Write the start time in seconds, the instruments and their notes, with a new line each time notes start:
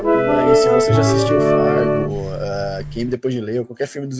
0.00 tuba G#3, saxophone E4, clarinet B4, flute E5
0.24 saxophone D4
0.42 tuba A3, clarinet A4
0.62 saxophone B3
0.87 tuba A2, saxophone C#4
1.05 clarinet G4
1.16 flute D5
1.25 tuba D3, saxophone A3, clarinet F#4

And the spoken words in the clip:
Mas se você já assistiu Fargo, uh, Quem Depois de Ler, ou qualquer filme dos